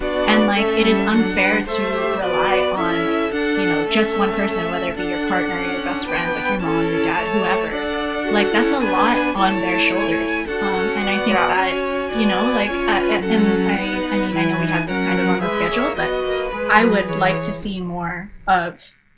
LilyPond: <<
  \new Staff \with { instrumentName = "violin" } { \time 4/4 \tempo 4 = 109 d''4 e''4 fis''4 e''4 | d''4 e''4 fis''4 e''4~ | e''4 fis''2 g''4 | a''2 fis''2 |
gis''4 a''4 gis''4 fis''4~ | fis''4 gis''2. | fis''2 gis''4 fis''4 | e''4 dis''4 b'4 cis''4 | }
  \new Staff \with { instrumentName = "violin" } { \time 4/4 fis'4 a'4. b'8 c''4 | b'4 a'2.~ | a'2. b'4 | a'4 cis''4 d''4 a'4 |
b'4 cis''2 a'4 | d''4 cis''4 d''4 cis''8 b'8 | a'4 b'2 ais'4 | b'8 cis''8 b'2. | }
  \new Staff \with { instrumentName = "viola" } { \time 4/4 d'4 cis'4 d'4 a'8 g'8 | fis'4 e'4 d'4 cis'4~ | cis'4 d'2. | e'4 a'2 fis'8 e'8 |
d'4 e'2 fis'4~ | fis'2. f'4 | cis'4 dis'4 e'8 dis'8 cis'4 | gis'4 fis'4 gis'2 | }
  \new Staff \with { instrumentName = "cello" } { \time 4/4 b4 a8 g8 fis8 g8 a4 | b4 cis'4 d'4 a4~ | a4 d'4 cis'4 b4 | cis'4 a4 d'4. cis'8 |
b4 a2 d'8 cis'8 | b4 cis'4 b4 cis'4 | fis4 b4 e4 fis4 | gis8 ais8 b8 ais8 gis8 fis8 e4 | }
>>